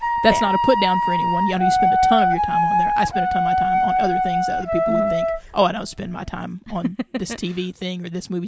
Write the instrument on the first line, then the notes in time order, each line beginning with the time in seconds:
flute
0.00 A#5
1.57 F#5
2.33 G#5
3.11 F#5
4.63 E5